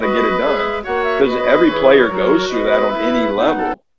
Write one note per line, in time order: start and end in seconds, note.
0.00 0.41 B3
0.00 0.39 F#4
0.00 0.83 B4
0.00 0.39 D#5
0.39 0.84 G#3
0.39 0.82 G#4
0.39 0.81 E5
0.82 1.25 A#3
0.82 1.66 F#4
0.82 1.23 C#5
0.82 1.03 F#5
1.03 1.24 E5
1.23 1.66 B3
1.23 2.06 B4
1.23 1.64 D#5
1.64 2.08 E3
1.64 2.09 G#4
1.64 2.48 C#5
2.08 2.49 F#3
2.08 2.92 F#4
2.08 2.49 A#4
2.49 3.33 B3
2.49 3.53 B4
2.49 2.90 D#5
2.90 3.33 E4
2.90 3.32 E5
3.33 3.74 B2
3.33 3.74 D#4
3.33 3.74 F#5
3.57 3.74 A4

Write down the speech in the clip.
to get it done. Because every player goes through that on any level.